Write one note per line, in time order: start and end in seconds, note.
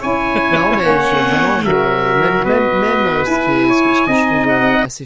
0.00 0.83 C#4
0.00 0.80 E4
0.00 1.62 C#5
0.00 0.83 G#5
0.80 1.64 A#3
0.80 1.61 C#4
0.80 1.64 F#5
1.64 2.44 F#3
1.64 3.26 F#4
1.64 2.44 A#4
1.64 2.45 E5
2.44 3.25 B3
2.44 3.66 B4
2.44 3.25 D#5
3.25 4.07 E4
3.25 4.46 G#5
3.68 4.06 C#5
4.06 4.85 C4
4.06 4.85 D#4
4.06 4.85 D#5
4.48 4.85 F#5